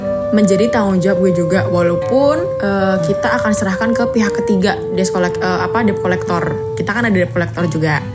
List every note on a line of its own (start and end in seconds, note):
0.00 0.92 D5
0.94 2.77 C5
2.77 3.69 D5
3.70 4.15 C5
4.15 4.62 A#4
4.65 6.94 A4